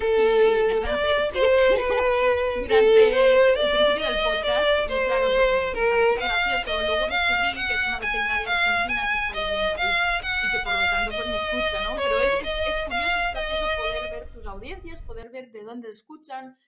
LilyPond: \new Staff \with { instrumentName = "violin" } { \time 4/4 \tempo 4 = 135 a'2 d''4 c''4 | b'2 a'4 c''4 | d''4 dis''4 d''4 c''4~ | c''4 ais'4 f''4 dis''4 |
f''4 fis''4 gis''4 f''4 | gis''4 dis''4 f''4 fis''4 | f''4 dis''2 cis''4 | dis''4 f''4 dis''2 | }